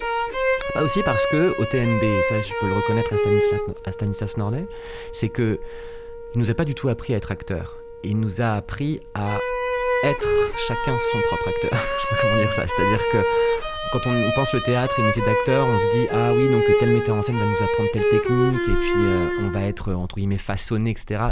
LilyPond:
\new Staff \with { instrumentName = "violin" } { \time 4/4 \tempo 4 = 97 ais'8 c''8 cis''2 c''4 | ais'4 gis'4 ais'2~ | ais'1~ | ais'2. b'4~ |
b'8 gis'8 ais'2 cis''4~ | cis''8 b'8 ais'4 dis''2 | cis''8 b'8 ais'4 gis'2 | ais'4 gis'8 fis'8 f'2 | }